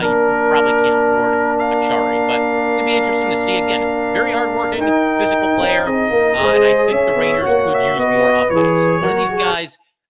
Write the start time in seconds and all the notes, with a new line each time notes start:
0.00 A#3 D4 A#4
1.58 F5
4.77 D#4 G5
5.59 C#4
5.84 C4 G#4 D#5
6.10 A#3 A#4
6.38 G#3 G#4 C5
6.90 C#4 C#5 E5
7.14 B3
7.41 A#3 F#4 F#5
7.73 E5
7.96 B3 B4 D#5
8.49 E3 G#4 C#5
9.00 F#3 F#4 A#4
9.29 G#4